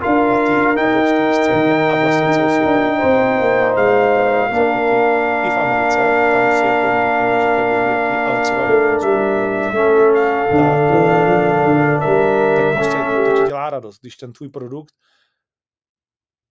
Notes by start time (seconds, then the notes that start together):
0.00 D4 F4 A#4 F5
0.75 D#4 G5
1.53 D#3
2.26 D#4
2.64 D4
2.98 C4 C5
3.40 A#3
3.75 G#3 F5
4.50 A#3 D4 A#4
8.66 A3
9.01 G3 E5
9.72 A3 C#4 A4
10.14 F5
10.50 D3 D4
10.88 E3
11.26 F3
11.63 D3
12.00 G3 A#4 E5
12.75 A3 C#4 A4
13.15 G4